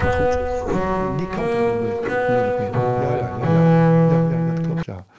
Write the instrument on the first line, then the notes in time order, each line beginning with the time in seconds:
double bass
0.00 B3
0.71 F#3
1.36 A#3
2.08 B3
2.74 B2
3.43 E3